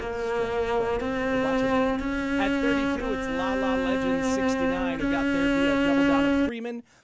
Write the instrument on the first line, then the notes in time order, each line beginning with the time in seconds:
cello
0.00 A#3
1.00 C4
1.99 C#4
2.99 C4
4.99 C#4